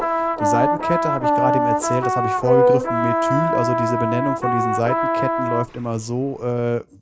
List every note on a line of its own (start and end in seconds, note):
0.00 0.38 E4
0.38 0.79 D4
0.81 1.21 E4
1.21 1.81 D4
1.81 2.02 E4
2.02 2.42 F#4
2.43 2.84 B3
2.84 4.42 E4
4.42 4.82 F#4
4.86 5.67 E4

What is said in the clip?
die Seitenkette habe ich gerade eben erzählt, das habe ich vorgegriffen, Methyl, also diese Benennung von diesen Seitenketten läuft immer so, äh,